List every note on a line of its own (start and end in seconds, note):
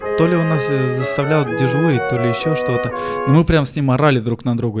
0.00 0.99 G#3
0.00 1.19 G#4
0.00 0.94 C5
0.00 0.99 D#5
0.98 1.47 C#4
0.98 1.22 C#5
0.98 1.21 E5
1.20 1.43 A4
1.20 1.46 D#5
1.20 1.46 F#5
1.43 1.93 E3
1.43 1.92 G#4
1.43 1.96 B4
1.43 1.92 G#5
1.92 2.41 A#3
1.92 2.89 F#4
1.92 2.38 C#5
1.92 2.16 F#5
2.16 2.41 E5
2.38 3.36 B3
2.38 2.87 B4
2.38 2.91 D#5
2.90 3.36 F4
2.90 3.36 G#4
2.90 3.36 C#5